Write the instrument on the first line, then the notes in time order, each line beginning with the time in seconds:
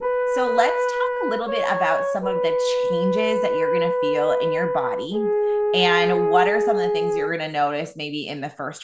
horn
0.00 B4
1.45 C#5
2.21 B4
5.11 G#4